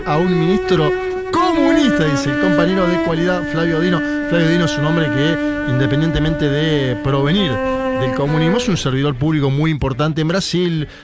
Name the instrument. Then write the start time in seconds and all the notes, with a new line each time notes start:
cello
0.00 F#4
1.36 E4
1.80 D4
2.02 C#4
2.24 D4
2.68 E4
3.14 D4
7.36 C4
8.26 B3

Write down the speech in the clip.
a un ministro comunista, dice el compañero de cualidad Flavio Dino. Flavio Dino es un hombre que, independientemente de provenir del comunismo, es un servidor público muy importante en Brasil.